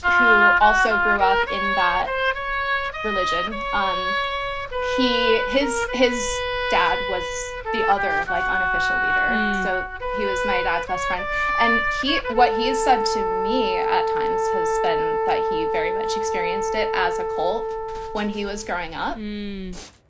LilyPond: \new Staff \with { instrumentName = "oboe" } { \time 4/4 \tempo 4 = 102 f'4 fis'8 f'8 ais'8 cis''4 c''8 | cis''4 dis''4 cis''2 | b'4. ais'8 b'2~ | b'4 a'8 g'8 fis'2~ |
fis'4 b'4. cis''8 d''4~ | d''8 cis''16 b'16 a'2.~ | a'1~ | a'1 | }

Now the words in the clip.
who also grew up in that religion, um, he his his dad was the other like unofficial leader. Mm. So he was my dad's best friend, and he what he has said to me at times has been that he very much experienced it as a cult when he was growing up Mm.